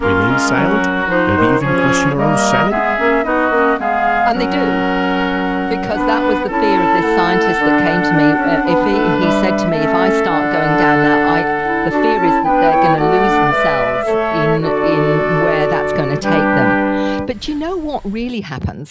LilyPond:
<<
  \new Staff \with { instrumentName = "flute" } { \time 4/4 \tempo 4 = 111 ais'2 c''4 cis''4 | dis''4 e''4 dis''4 f''4 | fis''1 | a''4 fis''2.~ |
fis''4 e''2 fis''4~ | fis''2 a''4 g''4 | fis''4 e''2 d''4~ | d''2 b'2 | }
  \new Staff \with { instrumentName = "oboe" } { \time 4/4 f'4 fis'2 gis'4 | ais'4 gis'4 fis'4 gis'4 | ais'2. b'4 | a'1 |
b'2 a'2~ | a'2. b'8 cis''8 | d''2 cis''4 a'4~ | a'2 g'2 | }
  \new Staff \with { instrumentName = "clarinet" } { \time 4/4 cis'2 dis'4 cis'4 | ais4 b8 cis'8 dis'8 cis'8 b4 | cis'2. d'4 | e'2 d'2~ |
d'2 cis'4 d'4~ | d'4. e'8 fis'8 e'8 d'8 e'8 | fis'8 d'8 b'4 a'4 fis'4~ | fis'2 d'2 | }
  \new Staff \with { instrumentName = "bassoon" } { \time 4/4 ais8 gis8 fis4 f8 dis8 f4 | g4 gis8 ais8 b8 ais8 gis4 | fis2. b4 | cis'4 a4 d4 d'8 cis'8 |
b8 a8 g4 a4 d4~ | d2 d'8 cis'8 b4 | a4 gis4 a4 d4~ | d2 g2 | }
>>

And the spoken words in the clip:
Remain silent? Maybe even question our own sanity? And they do because that was the fear of this scientist that came to me uh, if he, he said to me if i start going down that i the fear is that they're going to lose themselves in in where that's going to take them. But do you know what really happens?